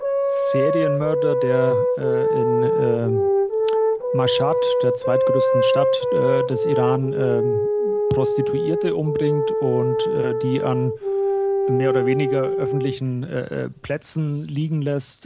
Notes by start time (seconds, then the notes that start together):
0.00 C#5
1.01 B4
2.00 A4
3.01 G4
3.49 A4
4.00 B4
5.00 C5
5.99 B4
6.50 A4
7.02 G#4
9.03 A4
11.01 G4